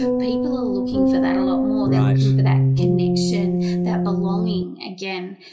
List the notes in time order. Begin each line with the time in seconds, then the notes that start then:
0.00 B3
0.93 C4
1.85 C3
2.77 F3